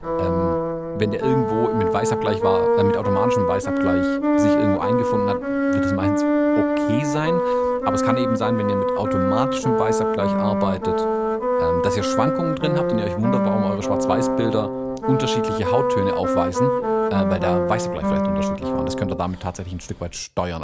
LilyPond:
\new Staff \with { instrumentName = "bassoon" } { \time 4/4 \tempo 4 = 100 e2 a2 | ais4 b4 cis'4 d'4 | b4 cis'4 d'2 | b4 c'4 b4 c'4 |
a4 g4 a4 b4 | c'4 f4 g4 c4~ | c4 a4 b4 c'8 b8 | a8 g8 f4 g4 c4 | }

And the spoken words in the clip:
Ähm, wenn der irgendwo mit Weißabgleich war, äh, mit automatischem Weißabgleich sich irgendwo eingefunden hat, wird es meistens okay sein. Aber es kann eben sein, wenn ihr mit automatischem Weißabgleich arbeitet, ähm, dass ihr Schwankungen drin habt und ihr euch wundert, warum eure Schwarz-Weiß-Bilder unterschiedliche Hauttöne aufweisen, äh, weil der Weißabgleich vielleicht unterschiedlich war. Und das könnt ihr damit tatsächlich ein Stück weit steuern.